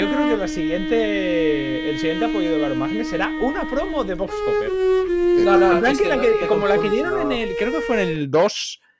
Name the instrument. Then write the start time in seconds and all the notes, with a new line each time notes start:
viola
0.00 D4
0.38 D#4
4.28 G#4
4.66 F#4
5.06 F4
5.83 G#4
7.40 A#4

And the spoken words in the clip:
Yo creo que la siguiente, el siguiente apoyo de Baromagnes será una promo de Boxtopper. No, no, es que la que- como la que dieron no. en el. Creo que fue en el 2